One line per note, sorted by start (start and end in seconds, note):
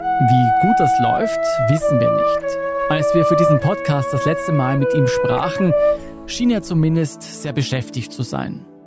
0.00 1.19 F#5
1.19 1.79 E5
1.80 2.40 D5
2.41 2.99 C#5
2.99 3.59 D5
3.60 4.79 C#5
4.79 5.39 B4
5.41 5.68 C#5
5.68 5.98 D5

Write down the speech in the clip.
Wie gut das läuft, wissen wir nicht. Als wir für diesen Podcast das letzte Mal mit ihm sprachen, schien er zumindest sehr beschäftigt zu sein.